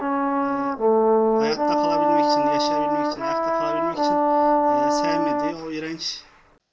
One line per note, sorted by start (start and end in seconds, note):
0.00 0.77 C#4
0.77 1.56 A3
1.56 3.16 D4
3.16 3.95 E4
3.95 5.55 D4